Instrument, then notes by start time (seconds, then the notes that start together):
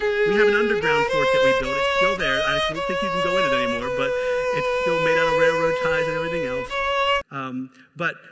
violin
0.00 G#4
0.81 A#4
1.08 C5
1.63 C#5
2.19 D#5
2.74 C#5
3.81 B4
6.69 C#5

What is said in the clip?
We have an underground fort that we built. It's still there. I don't think you can go in it anymore, but it's still made out of railroad ties and everything else. Um, but